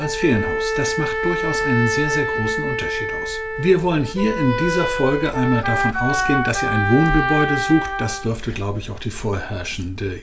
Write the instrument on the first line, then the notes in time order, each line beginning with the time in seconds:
oboe
0.00 A4
4.16 B4
5.33 A4
5.62 G4
5.93 F#4
6.53 G4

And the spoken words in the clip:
als Ferienhaus? Das macht durchaus einen sehr, sehr großen Unterschied aus. Wir wollen hier in dieser Folge einmal davon ausgehen, dass ihr ein Wohngebäude sucht. Das dürfte, glaube ich, auch die vorherrschende